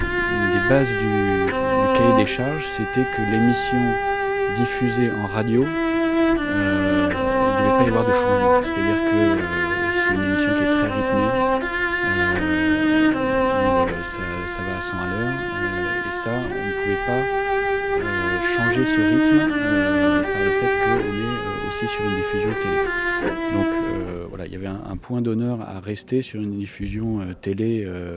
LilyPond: \new Staff \with { instrumentName = "cello" } { \time 4/4 \tempo 4 = 80 f'4 g'4 c'4 g'4~ | g'2.~ g'8 e'8~ | e'8 d'4 c'4 b4 e'8~ | e'8 f'4 d'4 c'4 f'8~ |
f'8 dis'4 c'4 f'4.~ | f'2 g'2 | f'4 dis'4 d'4 g'4 | gis'2 g'8 f'8 e'4 | }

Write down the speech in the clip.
une des bases du, cahier des charges, c'était que l'émission diffusée en radio, il ne devait pas y avoir de changement. C'est-à-dire que c'est une émission qui est très rythmée, où ça, ça, va à 100 à l'heure, et ça, on ne pouvait pas euh, changer ce rythme euh, par le fait qu'on est euh, aussi sur une diffusion télé. Donc voilà, il y avait un, point d'honneur à rester sur une diffusion télé